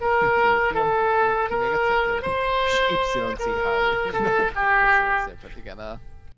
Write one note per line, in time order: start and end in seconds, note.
0.00 0.74 A#4
0.74 1.49 A4
1.49 2.22 A#4
2.22 3.36 C5
3.39 4.12 A#4
4.12 4.50 A4
4.55 5.31 G4